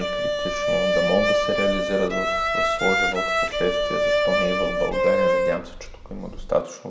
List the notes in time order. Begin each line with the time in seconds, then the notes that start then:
0.00 D5
2.10 E5
2.78 F5
3.14 E5
3.51 D5
4.91 C5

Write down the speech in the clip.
и критично, да могат да се реализират в, в своя живот в последствие, защо не и в България. Надявам се, че тук има достатъчно